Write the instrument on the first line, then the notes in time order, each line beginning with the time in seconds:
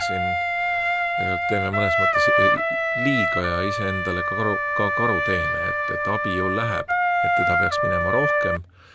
trumpet
0.00 F5
1.72 E5
2.13 D5
2.56 E5
3.43 D5
6.88 F5
7.71 D5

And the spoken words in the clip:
siin tegelikult teeme mõnes mõttes äh, liiga ja iseendale ka karu, ka karuteene, et, et abi ju läheb, et teda peaks minema rohkem,